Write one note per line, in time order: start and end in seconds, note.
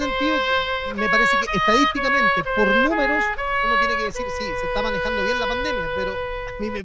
0.00 0.94 C5
0.97 1.45 C#5
1.46 1.94 D#5
1.95 2.43 C#5
2.45 2.90 C5
2.90 3.37 G#4
3.37 4.09 C#5
4.14 6.80 B4